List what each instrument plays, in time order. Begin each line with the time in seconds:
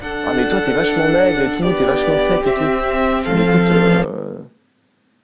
0.00 cello D4, viola D4, violin A4 F#5
1.62 cello B3, violin G4 D5
2.44 viola C4, cello C4, violin E5
3.23 cello F3, violin A4 F5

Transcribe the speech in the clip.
Ah, mais toi, t'es vachement maigre et tout, t'es vachement sec et tout. Je lui ai dit Mais écoute, euh,